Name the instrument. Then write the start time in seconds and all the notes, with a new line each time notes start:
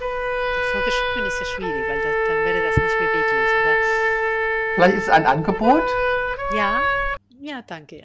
oboe
0.00 B4
1.61 A4
5.62 B4
6.37 C#5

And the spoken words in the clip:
vorgeschrieben ist ja schwierig, weil da dann wäre das nicht beweglich, aber Vielleicht ist es ein Angebot? Ja, ja, danke.